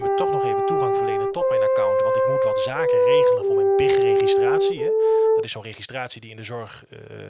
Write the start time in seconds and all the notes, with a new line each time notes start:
0.00 G4
1.38 C5
2.75 B4
3.39 G4
4.77 A4